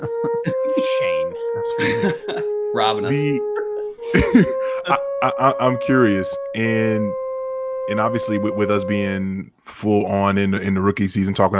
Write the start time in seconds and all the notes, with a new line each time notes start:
0.00 A#4
0.44 C5
1.30 A#4
2.19 G#4
3.97 A#4
4.40 C5
4.84 C#5
6.62 C5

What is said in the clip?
Shane. That's funny. robbing us. the I, I, I'm curious, and and obviously with, with us being full on in the, in the rookie season, talking